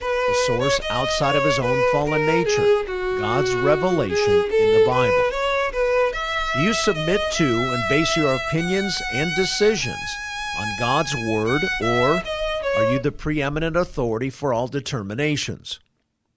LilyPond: \new Staff \with { instrumentName = "violin" } { \time 4/4 \tempo 4 = 147 b'4. cis''8 dis''4 cis''4 | b'4 ais'4 gis'4 fis'4~ | fis'2 gis'4 a'4 | b'4 cis''4 b'4 e''4~ |
e''4 dis''4 e''2~ | e''4 fis''2. | gis''1 | fis''4 e''4 dis''4 cis''4 | }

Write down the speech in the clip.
a source outside of his own fallen nature, God's revelation in the Bible. Do you submit to and base your opinions and decisions on God's Word, or are you the preeminent authority for all determinations?